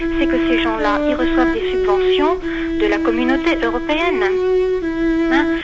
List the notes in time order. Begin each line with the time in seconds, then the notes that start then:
0.00 E4
0.77 D4
1.18 E4
1.57 F#4
2.42 E4
4.00 F#4
4.81 E4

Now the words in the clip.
c'est que ces gens-là, ils reçoivent des subventions de la communauté européenne. Hein?